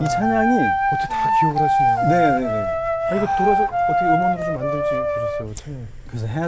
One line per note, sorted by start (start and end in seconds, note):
0.00 0.20 F5
0.20 1.08 G5
1.08 1.52 A5
1.54 1.96 G5
1.96 2.40 F5
2.40 3.25 E5
3.25 3.69 G5
3.70 4.36 F5
4.36 4.57 D#5
4.59 5.47 D5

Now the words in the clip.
이 찬양이 어떻게 다 기억을 하시네요. 네네 네. 아, 이거 돌아서 어떻게 음원으로 좀 만들지 그러셨어요, 찬양을. 그래서 해야